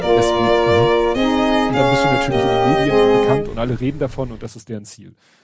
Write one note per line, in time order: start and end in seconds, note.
0.00 1.14 A#3
0.00 1.16 F4
0.00 1.14 A#4
0.00 1.14 D5
1.14 1.71 C4
1.14 1.72 D#4
1.14 2.29 G#4
1.14 1.71 D#5
1.72 2.26 C#4
1.72 2.88 C#4
1.72 2.30 F5
2.26 2.83 A#3
2.26 2.86 G4
2.26 3.45 D#5
2.85 3.46 G#3
2.85 3.42 C4
2.85 3.45 G#4